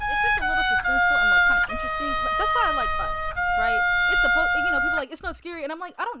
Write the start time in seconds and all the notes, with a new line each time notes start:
0.00 G#5
0.41 F#5
0.83 F5
1.68 D#5
3.35 F5